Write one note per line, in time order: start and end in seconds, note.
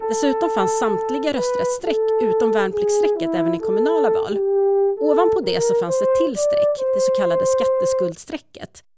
0.00 1.33 A4
1.33 1.78 B4
1.83 2.70 A4
2.70 3.15 G#4
3.16 3.60 E4
3.60 4.27 A4
4.30 4.96 G4
4.96 5.42 A4
5.43 5.86 A#4
5.86 6.31 C5
6.35 6.78 D5
6.78 8.12 C5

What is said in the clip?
Dessutom fanns samtliga rösträttsstreck utom värnpliktsstrecket även i kommunala val. Ovanpå det så fanns det till streck, det så kallade skatteskuldstrecket.